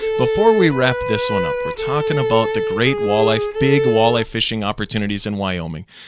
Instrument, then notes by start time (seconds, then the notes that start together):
violin
0.00 A4
0.70 B4
1.76 A4
2.83 G#4
3.54 A4